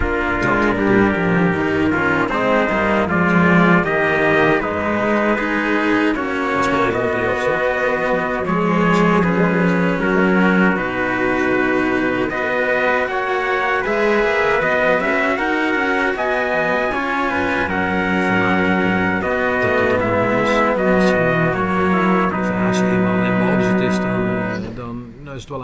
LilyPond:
<<
  \new Staff \with { instrumentName = "trumpet" } { \time 4/4 \tempo 4 = 78 ais'2. c''4 | d''4 dis''4 b'2 | cis''4 dis''2 cis''4 | b'4 ais'4 b'2 |
dis''4 fis''4 e''4 dis''8 e''8 | fis''4 gis''2 fis''4~ | fis''4 dis''4 e''4 dis''4 | cis''4 b'2. | }
  \new Staff \with { instrumentName = "trumpet" } { \time 4/4 f'4 g'4. f'8 dis'4 | f'4 g'4 dis'4 gis'4 | fis'2. gis'4~ | gis'4 fis'2. |
b'4 cis''4 b'2 | ais'4 dis''4 cis''8 b'8 ais'4~ | ais'4 fis'4 e'4 fis'4~ | fis'8 e'8 dis'2. | }
  \new Staff \with { instrumentName = "cello" } { \time 4/4 d'2 dis'8 cis'8 c'8 ais8 | gis4 ais4 gis4 dis'4 | cis'4 b2 gis4 | cis'2 dis'2 |
fis'2 gis'4 fis'4~ | fis'2 f'4 cis'4~ | cis'4 b2. | ais4 fis2. | }
  \new Staff \with { instrumentName = "cello" } { \time 4/4 ais8 gis8 g8 f8 dis4 gis8 g8 | f4 dis4 gis2 | ais4 b2 f4~ | f4 fis4 b,2 |
b4 ais4 gis8 ais8 b8 cis'8 | dis'8 cis'8 b4 cis'4 fis4~ | fis4 b8 a8 gis4 fis8 e8 | fis4 b,2. | }
>>